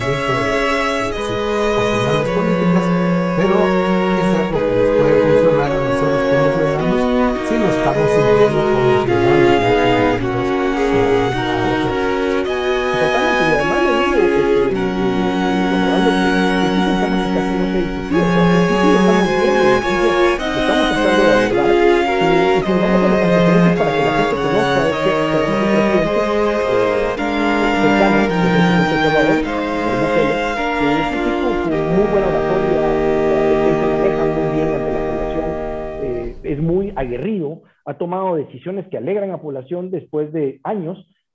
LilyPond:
<<
  \new Staff \with { instrumentName = "violin" } { \time 4/4 \tempo 4 = 53 e''4 dis''4 cis''2 | b'4 cis''4 dis''2 | f''4 fis''2 gis''4~ | gis''4 fis''2. |
gis''2 fis''4 f''4 | dis''4 f''8 fis''8 dis''2 | f''4 g''4 f''2 | dis''1 | }
  \new Staff \with { instrumentName = "violin" } { \time 4/4 cis''4 b'2 ais'4 | gis'4 fis'2 b'8 ais'8 | gis'4 fis'8 gis'8 ais'4 dis''4 | cis''8 gis'8 ais'2. |
cis''4 c''8 cis''8 dis''8 c''8 gis'8 ais'8 | c''4 cis''2 c''4 | ais'2 c''4 ais'8 f'8 | g'1 | }
  \new Staff \with { instrumentName = "viola" } { \time 4/4 gis'2. fis'4 | dis'4 cis'4 b8 dis'8 gis'8 fis'8 | f'8 dis'8 cis'4 fis'2 | f'4 cis'2. |
gis'4 fis'8 f'8 dis'4 f'8 fis'8 | gis'2 ais'4 gis'4 | d'4 dis'2 d'4 | ais1 | }
  \new Staff \with { instrumentName = "cello" } { \time 4/4 cis'4 gis4 f4 fis4 | gis4 ais4 b8 ais8 gis4 | cis'8 b8 ais4 dis'8 cis'8 b4 | cis'4 fis2. |
f8 fis8 gis8 ais8 c'8 gis8 cis'4 | fis8 f8 dis8 cis8 dis8 g8 gis8 ais8 | gis8 g8 f8 dis8 gis4 ais4 | dis1 | }
>>